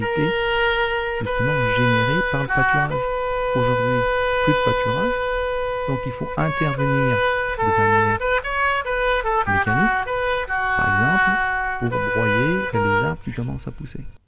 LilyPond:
\new Staff \with { instrumentName = "oboe" } { \time 4/4 \tempo 4 = 146 ais'2. b'4~ | b'2 fis'4 b'4~ | b'1~ | b'2.~ b'8 cis''8~ |
cis''8 b'2 a'4. | b'8 cis''4 b'4 a'8 g'8 fis'8~ | fis'8 b'4 fis'2~ fis'8~ | fis'4 b'2 ais'4 | }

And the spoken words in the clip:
été justement généré par le pâturage. Aujourd'hui, plus de pâturage, donc il faut intervenir de manière mécanique, par exemple, pour broyer les arbres qui commencent à pousser.